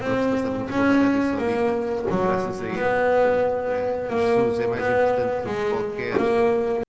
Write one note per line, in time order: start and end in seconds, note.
0.00 0.68 C4
0.69 1.38 C#4
1.38 2.06 A#3
2.10 2.76 F#3
2.76 4.09 B3
4.09 4.77 A#3
4.78 5.45 B3
5.45 6.13 G#3
6.17 6.83 A#3